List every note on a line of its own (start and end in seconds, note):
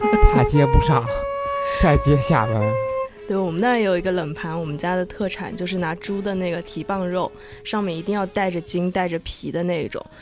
0.00 0.51 G#4
0.52 1.03 A#4
1.03 2.57 C#5
2.58 3.09 C5
3.09 8.85 G#4